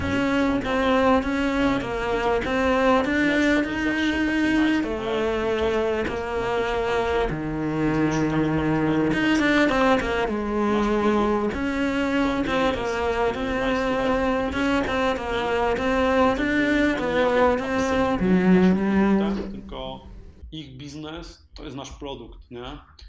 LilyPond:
\new Staff \with { instrumentName = "cello" } { \time 4/4 \tempo 4 = 99 cis'4 c'4 cis'4 ais4 | c'4 d'4 dis'2 | a2 ais2 | dis2. dis'8 d'8 |
c'8 ais8 gis2 cis'4~ | cis'8 c'8 ais4 c'2 | cis'8 c'8 ais4 c'4 d'4 | b4 c'4 fis4 g4 | }